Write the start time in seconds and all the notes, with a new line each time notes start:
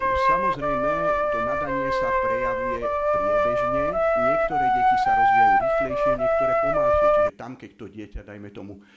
0.00 C5
0.60 D5
1.66 C5
2.80 D5
3.92 E5
4.49 F#5
5.04 G5
5.60 E5
5.89 D5
6.18 E5
6.73 D5